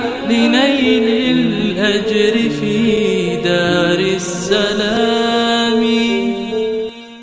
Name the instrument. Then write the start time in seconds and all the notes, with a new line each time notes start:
tuba
0.00 B3
0.20 C#4
0.39 D4
0.83 A3
1.24 E3
1.57 F3
1.84 G3
2.02 A3
2.40 D3
2.85 A3
3.24 A#3
3.66 D#3
4.04 F3
4.44 G3
4.89 A3
5.29 A#3
5.66 A3
6.07 G3
6.49 A3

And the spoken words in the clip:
لنيل الأجر في دار السلام.